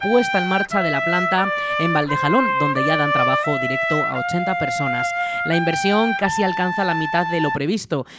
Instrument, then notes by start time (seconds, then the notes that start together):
trumpet
0.00 G5
0.70 E5
1.36 D5
2.08 C5
2.74 D5
3.43 E5
4.14 F5
5.52 G5
6.22 A5